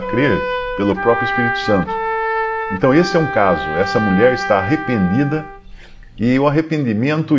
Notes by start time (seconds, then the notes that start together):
0.00 B4
0.95 G4
1.85 A4
2.80 G4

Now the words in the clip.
crer pelo próprio Espírito Santo. Então, esse é um caso. Essa mulher está arrependida e o arrependimento